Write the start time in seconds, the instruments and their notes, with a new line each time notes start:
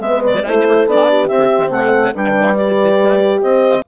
0.00 bassoon G#3, horn B3 B4, clarinet E5
0.25 clarinet D5
0.45 bassoon A3, horn E4 A4, clarinet C5
0.86 bassoon B3, horn D4, clarinet D5
1.08 horn G4
1.27 bassoon C4, horn C4, clarinet E5
1.70 bassoon A3, horn A4, clarinet F#5
2.14 bassoon G3, horn D4 B4, clarinet G5
2.56 horn G4, clarinet D5
3.41 bassoon C4, horn C5, clarinet D#5